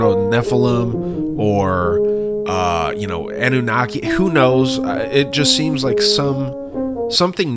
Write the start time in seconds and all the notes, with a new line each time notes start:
0.00 A#3
0.44 G#3
0.67 F#3
0.92 F3
1.13 D#3
1.35 C#3
1.81 G#3
4.03 E4
4.48 C4
4.93 C#4
5.36 C4
5.84 G#3
6.26 C#4
6.74 C4
6.95 A#3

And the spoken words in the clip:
know, Nephilim or, uh, you know, Anunnaki. Who knows? Uh, it just seems like some something